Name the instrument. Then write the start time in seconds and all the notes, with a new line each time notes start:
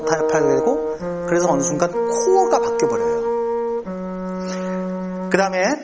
bassoon
0.00 D#3
0.99 F3
1.91 A#3
3.84 F#3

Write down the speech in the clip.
타협하게 되고 그래서 어느 순간 코어가 바뀌어 버려요. 그 다음에